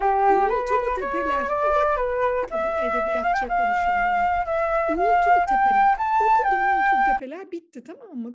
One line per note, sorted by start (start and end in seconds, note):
0.00 0.49 G4
0.49 0.98 B4
1.00 1.48 C#5
1.48 1.96 D5
1.96 2.45 B4
2.50 3.22 E5
3.22 3.33 F5
3.33 3.45 G5
3.48 4.45 F5
4.45 4.95 E5
4.96 5.45 F5
5.46 5.95 G5
5.98 6.43 A5
6.43 7.18 G5